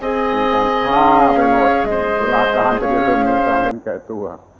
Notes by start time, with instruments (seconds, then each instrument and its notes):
0.00 bassoon C4, clarinet G#4, oboe D#5, flute G#5
0.90 bassoon C#4, flute F5
1.39 oboe C#5
1.84 bassoon G#3, oboe C5, flute D#5
2.79 bassoon C#4, oboe C#5, flute F5
3.25 oboe C5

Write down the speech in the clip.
เป็นการฆ่าไปหมดตุลาการก็จะเริ่มมีความเห็นแก่ตัว